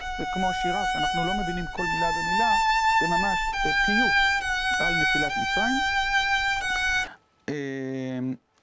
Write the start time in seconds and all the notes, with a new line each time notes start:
0.00 F#5
1.76 A5
3.53 G5
4.40 F#5
5.29 G5
6.61 F#5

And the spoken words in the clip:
זה כמו שירה שאנחנו לא מבינים כל מילה ומילה, זה ממש אה, פיוט על נפילת מצרים. אה,